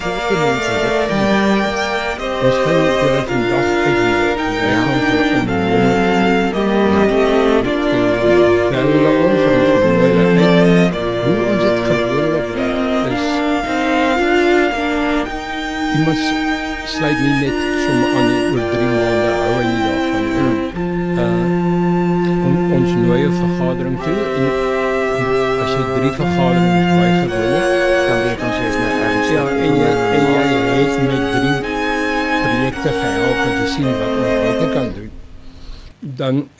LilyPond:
<<
  \new Staff \with { instrumentName = "violin" } { \time 4/4 \tempo 4 = 55 f''4 g''4 dis''4 f''4 | g''4 f''4 dis''4 d''4 | c''4. d''16 dis''16 d''4. dis''8 | f''2 g''4. gis''8 |
ais''4 g''2 a''4~ | a''2 e''2 | f''4 fis''4 gis''4 f''4~ | f''8 fis''8 gis''4 fis''4 dis''4 | }
  \new Staff \with { instrumentName = "violin" } { \time 4/4 d''2 c''4 ais'4~ | ais'4 a'4 g'4 f'4 | g'4 a'4 f'2 | ais'1~ |
ais'4 d''4 c''2~ | c''1~ | c''4 cis''4 dis''16 gis'4.~ gis'16~ | gis'2 ais'4 c''4 | }
  \new Staff \with { instrumentName = "viola" } { \time 4/4 ais'2 g'4 f'4 | dis'8 d'8 c'4 ais8 c'8 d'8 f'8 | dis'8 d'8 c'4 ais4. c'8 | d'8 dis'8 f'8 d'8 dis'2 |
f'2 e'4 f'4~ | f'2 g'2 | f'2 dis'4 cis'4~ | cis'4 dis'4 cis'4 c'4 | }
  \new Staff \with { instrumentName = "cello" } { \time 4/4 ais8 a8 g8 ais8 c'4 d'4 | dis'4 fis4 g8 a8 ais4 | dis4 f4 ais,4 ais4~ | ais8 c'8 d'8 ais8 dis'2 |
d'4 ais4 c'4 f4~ | f2 c'4 c4 | f4 ais4 c'4 cis'4~ | cis'4 c'4 ais4 a4 | }
>>